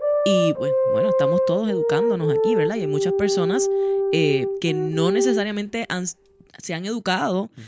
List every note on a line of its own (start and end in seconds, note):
0.00 0.55 D5
0.55 1.64 C5
1.66 2.19 A#4
2.19 2.73 A4
2.73 4.64 G4
4.64 4.91 F#4
4.91 5.46 G4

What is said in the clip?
y bueno, bueno, estamos todos educándonos aquí, ¿verdad? Y hay muchas personas eh, que no necesariamente han- se han educado